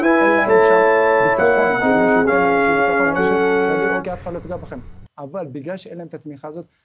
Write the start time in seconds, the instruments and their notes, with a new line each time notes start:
0.00 tuba E4, trombone E4, horn B4, trumpet G#5
0.44 tuba A3, horn C#5, trumpet A5
1.38 tuba A#3, trumpet F#5
1.80 tuba C4, trombone D#4, horn G#4
2.26 tuba C#4, trombone C#4, trumpet F5
3.14 tuba F#3, horn A4, trumpet F#5